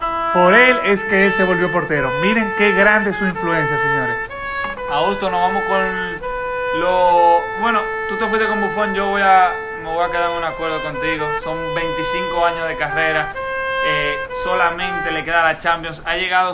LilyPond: \new Staff \with { instrumentName = "oboe" } { \time 4/4 \tempo 4 = 126 e'2 a'2 | b'4 a'4. gis'8 a'4~ | a'4 cis''4 b'4 a'4~ | a'4 b'2 a'4~ |
a'1~ | a'4 b'4 c''4 b'8 a'8 | b'2. g'4 | c''2 b'4 g'4 | }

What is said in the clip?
por él es que él se volvió portero. Miren qué grande su influencia, señores. Augusto, nos vamos con lo... Bueno, tú te fuiste con Buffon, yo voy a, me voy a quedar en un acuerdo contigo. Son 25 años de carrera, eh, solamente le queda la Champions. Ha llegado,